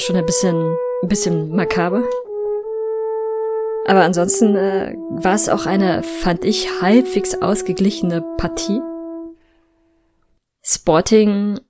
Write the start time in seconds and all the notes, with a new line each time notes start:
0.00 B4
1.08 G#4
1.49 A4
1.86 B4
2.25 G#4
2.62 A4
4.12 G4
4.88 E4
6.34 F#4
7.86 E4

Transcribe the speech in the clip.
schon ein bisschen, ein bisschen makaber. Aber ansonsten äh, war es auch eine, fand ich, halbwegs ausgeglichene Partie. Sporting